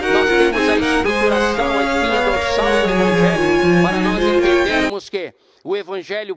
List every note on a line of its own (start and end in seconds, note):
0.00 0.26 D#4
0.00 0.27 F#4
0.00 0.53 A#4
0.00 0.52 F#5
0.28 0.54 C#4
0.28 0.54 F4
0.52 0.77 C4
0.52 1.03 D#4
0.52 0.79 G#4
0.52 0.78 G#5
0.77 1.03 A#3
0.77 1.05 A#4
0.77 1.04 F#5
1.03 1.57 G#3
1.03 2.33 G#4
1.03 1.59 C5
1.03 1.30 G#5
1.31 1.53 F#5
1.53 2.09 C#4
1.53 4.16 C#5
1.53 2.57 F5
2.09 2.34 B3
2.34 2.59 A#3
2.34 2.85 A#4
2.59 2.84 G#3
2.59 2.87 F#5
2.84 3.10 F#3
2.84 3.35 G#4
2.84 4.40 G#5
3.11 3.33 F3
3.33 3.59 D#3
3.33 3.87 F4
3.62 3.88 F3
3.88 4.14 F#3
3.88 4.16 D#4
4.14 4.38 G#3
4.14 4.68 F4
4.14 4.41 C5
4.38 4.64 A#3
4.38 4.67 C#5
4.38 4.90 G5
4.68 4.90 C4
4.68 4.90 D#4
4.68 4.90 D#5